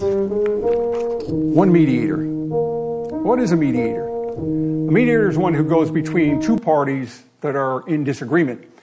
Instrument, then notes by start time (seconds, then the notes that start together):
tuba
0.00 G3
0.29 G#3
0.61 A#3
1.28 D#3
2.50 A#3
3.11 D#4
3.74 A#3
4.37 D#3
6.27 D#4